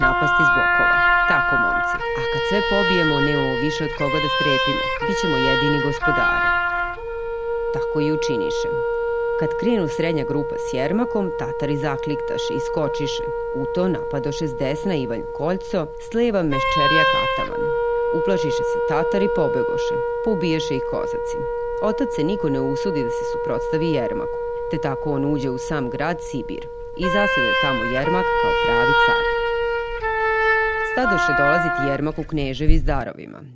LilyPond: \new Staff \with { instrumentName = "oboe" } { \time 4/4 \tempo 4 = 60 f'2 ais'2 | c''4 ais'4 f'4 ais'4~ | ais'1~ | ais'1~ |
ais'8 c''4 ais'2~ ais'8~ | ais'1~ | ais'2. c''4 | ais'2 a'4 f'4 | }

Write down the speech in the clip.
napasti s bokova. Tako, momci. A kad sve pobijemo, nemamo više od koga da strepimo. Bićemo jedini gospodari. Tako i učiniše. Kad krenu srednja grupa s Jermakom, Tatari zakliktaše i skočiše. U to napadoše s desna Ivan Koljco, s leva Meščerjak Ataman. Uplašiše se Tatari, pobegoše. Poubiješe i kozaci. Otac se niko ne usudi da se suprotstavi Jermaku, te tako on uđe u sam grad Sibir i zasede tamo Jermak kao pravi car. Stadoše dolaziti Jermak u Kneževi s darovima.